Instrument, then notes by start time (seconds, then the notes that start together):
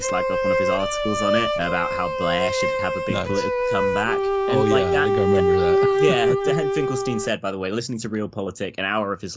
violin
0.00 C5
0.79 D5
1.62 C5
3.25 B4
4.05 G4